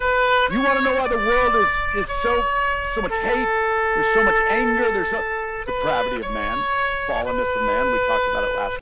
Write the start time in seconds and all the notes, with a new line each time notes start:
0.00 B4
0.49 C#5
1.04 D5
2.07 C#5
3.09 A4
5.66 B4
6.22 C#5
7.25 B4